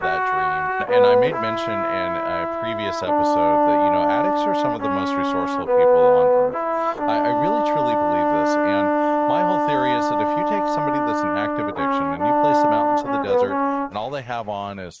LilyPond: \new Staff \with { instrumentName = "trombone" } { \time 4/4 \tempo 4 = 138 fis'2 b4 e'4~ | e'2. d'4~ | d'2. cis'4~ | cis'4 b2 e'4 |
d'1~ | d'1~ | d'2. cis'4 | d'2 cis'8 b8 cis'4 | }